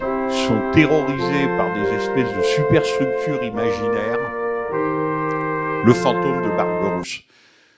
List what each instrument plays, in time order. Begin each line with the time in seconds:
0.00 tuba C4, trombone E4, horn G4, trumpet C5
1.16 tuba F3, trombone F4, horn A4
1.76 tuba G3, horn A#4
2.34 tuba A3, horn C5
3.53 tuba A#3, horn A#4, trumpet D5
4.69 tuba D#3, trombone G4, trumpet C5
5.88 tuba F3, trombone F4, horn A4
6.43 trombone D#4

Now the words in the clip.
sont terrorisés par des espèces de superstructures imaginaires. Le fantôme de Barberousse,